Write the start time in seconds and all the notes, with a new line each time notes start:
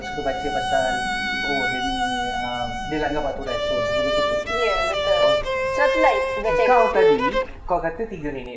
0.00 F#5
3.46 D5
4.46 E5
4.93 D5
5.44 C5
6.44 B4
6.95 A4
7.19 B4
7.32 C5